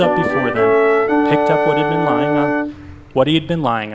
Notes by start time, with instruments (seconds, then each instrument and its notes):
0.00 tuba B3, trombone D4, horn F#4, trumpet D5
0.27 horn D4, trombone G4
0.53 tuba A3, trombone C#4, horn A4, trumpet E5
1.07 trombone D4, tuba D4, trumpet F#5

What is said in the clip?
up before them, picked up what had been lying on, what he had been lying